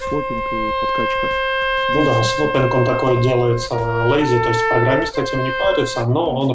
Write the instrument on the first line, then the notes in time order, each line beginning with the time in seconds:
oboe
0.00 C5
3.72 A#4
4.19 A4
5.14 C5